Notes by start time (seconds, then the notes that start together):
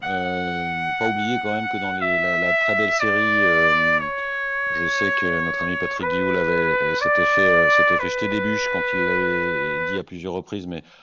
0.02 F#5
2.00 E5
3.00 D5
4.00 C#5
6.01 B4
7.00 D5
7.99 B4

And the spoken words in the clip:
Euh, pas oublier quand même que dans les, la, très belle série, euh, je sais que notre ami Patrick Guillou l'avait, s'était fait, s'était fait jeter des bûches quand il l'avait dit à plusieurs reprises, mais